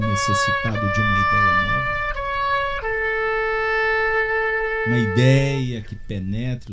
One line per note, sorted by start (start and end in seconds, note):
0.00 0.71 C#5
0.73 2.15 D5
2.15 2.82 C#5
2.82 5.64 A4